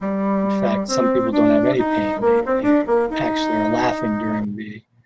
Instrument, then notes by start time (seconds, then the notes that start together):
bassoon
0.00 G3
0.87 C4
1.31 D4
1.78 D#4
2.20 A#3
2.45 C4
2.62 D4
2.87 A#3
3.09 D#4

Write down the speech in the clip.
In fact, some people don't have any pain. They they actually are laughing during the